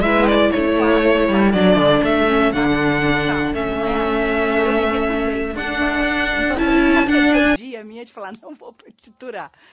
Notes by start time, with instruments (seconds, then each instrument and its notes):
0.00 cello G#3, viola E4, violin B4 E5
0.26 violin D5
0.51 cello A3, violin A4 C#5
1.28 cello G3
1.52 cello F#3, viola D4, violin D5
1.75 cello D3
2.03 cello A3, violin E5
2.27 viola C#4
2.52 cello D3, viola D4, violin F#5
3.53 cello A3, viola C#4, violin E5
5.54 cello D4, viola D4, violin F#5
6.56 cello C#4, viola E4, violin A5
7.07 cello D4, viola D4, violin F#5
7.33 violin G#5